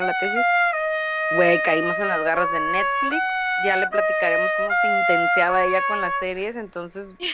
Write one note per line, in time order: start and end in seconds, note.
0.00 0.36 F#5
0.36 0.72 F5
0.72 2.30 D#5
2.33 3.10 C#5
3.10 3.89 F#5
3.91 4.69 D#5
4.69 5.48 F5
5.48 6.27 C#5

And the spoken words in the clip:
en la tesis. Güey, caímos en las garras de Netflix, ya le platicaremos cómo se intensiaba ella con las series, entonces